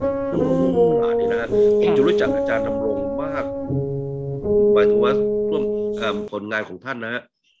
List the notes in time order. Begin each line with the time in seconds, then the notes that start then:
0.00 C#4
0.38 C4
0.72 A#3
1.50 G#3
2.25 C#4
3.68 C#3
4.43 G#3